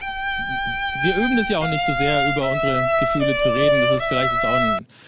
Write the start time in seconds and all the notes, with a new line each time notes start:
0.00 G5
1.60 F5
2.42 E5
3.19 D5
3.99 E5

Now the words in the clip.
wir üben es ja auch nicht so sehr, über unsere Gefühle zu reden. Das ist vielleicht jetzt auch ein